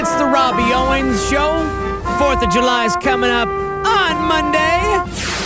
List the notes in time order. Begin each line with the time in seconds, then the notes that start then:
0.00 E4
0.50 F4
0.99 G4
2.04 F4
3.03 G4
4.08 F4